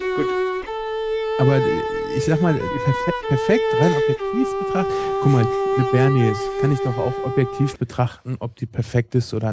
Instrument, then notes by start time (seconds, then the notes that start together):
violin
0.00 F#4
0.65 A4
2.59 B4
3.22 A4
4.18 G4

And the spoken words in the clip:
gut. Aber äh, ich sag mal, perfekt, perfekt, rein objektiv betrachtet. Guck mal, eine Bernays kann ich doch auch objektiv betrachten, ob die perfekt ist oder